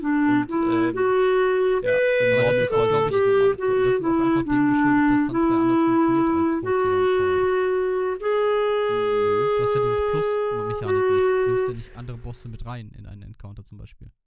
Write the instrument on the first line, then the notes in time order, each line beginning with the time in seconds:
clarinet
0.00 D4
0.48 E4
0.93 F#4
1.82 B4
2.70 A4
3.10 G4
3.57 F#4
3.99 E4
4.44 D4
5.30 E4
6.62 F#4
8.20 G#4
10.84 F#4